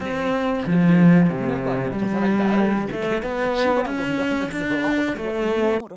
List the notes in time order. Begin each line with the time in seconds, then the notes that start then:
0.00 C4
0.66 F3
1.29 C3
1.91 G3
2.91 A3
3.22 B3
3.85 C#4
4.51 D4
5.16 A3